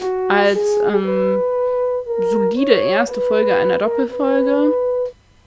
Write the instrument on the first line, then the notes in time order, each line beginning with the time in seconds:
horn
0.00 F#4
0.52 G#4
1.04 B4
2.05 A#4
2.55 C#5
3.07 B4
3.83 A#4
4.10 B4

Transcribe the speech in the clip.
Als ähm, solide erste Folge einer Doppelfolge.